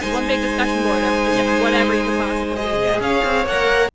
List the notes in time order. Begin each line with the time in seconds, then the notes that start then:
0.00 G#3 D#4 C5 G#5
2.55 G#4 D#5
3.00 C#4 C#5 F5
3.24 C4
3.45 A#3 A#4 F#5